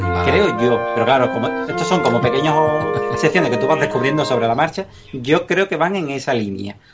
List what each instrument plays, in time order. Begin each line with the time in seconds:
0.00 tuba F3, trombone F4, horn A4, trumpet F5
0.55 tuba A#3, horn D5, trumpet G5
1.12 tuba C4, trombone E4, horn C5
1.43 horn A#4
1.67 tuba F3, trombone F4, horn A4, trumpet F5
2.22 tuba A#3, horn A#4, trumpet D5
2.82 tuba G#3
3.33 tuba G3, trombone D#4, trumpet D#5
3.88 tuba G#3, horn G#4, trumpet C5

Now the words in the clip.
Creo yo. Pero claro, como estos son como pequeñas secciones que tú vas descubriendo sobre la marcha, yo creo que van en esa línea.